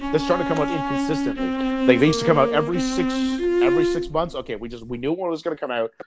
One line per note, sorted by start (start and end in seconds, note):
0.00 1.35 C#4
1.36 2.03 C4
2.03 2.71 A#3
2.73 3.38 C4
3.38 4.06 F4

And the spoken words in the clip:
They're starting to come out inconsistently. Like they used to come out every six every six months. Okay, we just we knew when it was going to come out.